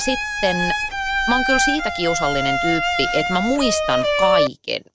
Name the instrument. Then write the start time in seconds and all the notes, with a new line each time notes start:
violin
0.00 G#5
0.90 G5
1.78 F5
3.59 D#5
4.03 D5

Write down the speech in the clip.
sitten mä oon kyllä siitä kiusallinen tyyppi, että mä muistan kaiken,